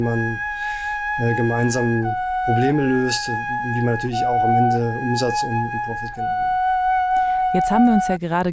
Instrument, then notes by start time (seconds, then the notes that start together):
flute
0.00 G#5
2.02 F#5
2.72 G#5
4.10 F#5
4.79 G#5
6.14 F#5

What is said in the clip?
man äh, gemeinsam Probleme löst, wie man natürlich auch am Ende Umsatz und, Profit generiert. Jetzt haben wir uns ja gerade